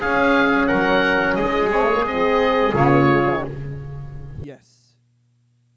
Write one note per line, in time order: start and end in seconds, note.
0.00 1.71 C#4
0.00 0.70 C#4
0.00 0.68 G#4
0.00 0.66 F5
0.66 1.36 F#3
0.66 1.36 A#4
0.66 1.34 F#5
1.34 2.72 G#3
1.34 3.43 G#4
1.34 1.68 D#5
1.71 1.88 C4
1.71 2.05 C#5
1.92 2.06 A#3
2.06 2.73 C4
2.06 2.75 D#5
2.73 3.41 C#3
2.73 3.41 F4
2.73 3.44 C#5